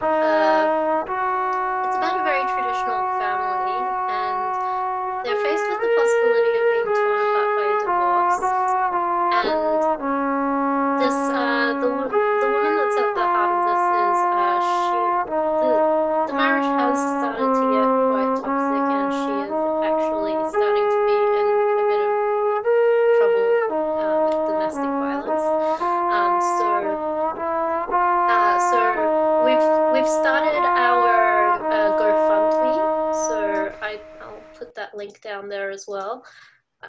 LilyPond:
\new Staff \with { instrumentName = "trombone" } { \time 4/4 \tempo 4 = 57 dis'4 fis'2.~ | fis'4 gis'8 ais'4 gis'4 f'8 | fis'8 f'8 dis'8 cis'2 gis'8~ | gis'8 f'2 dis'4 cis'8~ |
cis'8 c'4 cis'4 dis'4 gis'8~ | gis'4. ais'4 dis'4 cis'8 | dis'8 f'4 dis'8 e'8 f'4 dis'8~ | dis'4 f'4 dis'2 | }